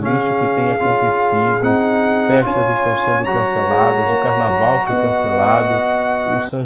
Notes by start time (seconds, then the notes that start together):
0.00 C#3 C#4 G#4 F5
0.79 C#4 F4
1.61 C4 D#4 F#5
2.41 C#4 F4 C#5 G#5
3.24 F#3 F#4 A#5
3.67 G#3
4.06 A#3
4.47 F#3
4.86 B3 D#5 F#5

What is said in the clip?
visto o que tem acontecido, festas estão sendo canceladas, o carnaval foi cancelado, o São